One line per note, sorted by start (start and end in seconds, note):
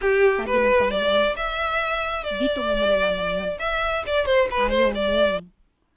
0.01 0.46 G4
0.46 0.90 B4
0.90 1.35 D5
1.36 2.23 E5
2.23 3.58 D5
3.59 4.04 E5
4.06 4.25 D5
4.25 4.48 C5
4.50 4.69 B4
4.69 4.92 C5
4.94 5.39 D5